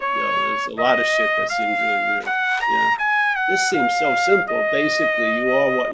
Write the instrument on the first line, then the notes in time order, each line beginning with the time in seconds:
trumpet
0.00 C#5
0.77 D#5
1.48 F5
2.25 F#5
2.60 A#5
2.98 G#5
3.35 F#5
3.73 F5
4.47 D#5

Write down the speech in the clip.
know, there's a lot of shit that seems really weird. Yeah. This seems so simple. Basically, you are what